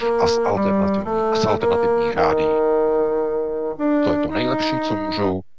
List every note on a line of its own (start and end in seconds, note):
0.00 0.53 A#3
0.54 1.04 G3
1.04 1.58 A3
1.60 2.14 A#3
2.14 3.75 D#3
3.78 4.29 D4
4.29 5.33 D#4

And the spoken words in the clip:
a z, alternativní, z alternativních rádií. To je to nejlepší, co můžou